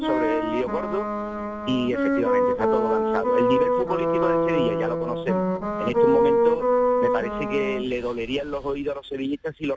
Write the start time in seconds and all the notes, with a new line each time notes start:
0.00 D#4
0.66 G#3
1.91 C#4
2.22 B3
2.58 A3
3.22 B3
3.86 E3
5.26 F#3
5.60 G#3
5.93 A#3
6.59 B3
7.20 G#3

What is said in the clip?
sobre el lío gordo y efectivamente está todo lanzado. El nivel futbolístico del Sevilla ya lo conocemos. En estos momentos me parece que le dolerían los oídos a los sevillistas si lo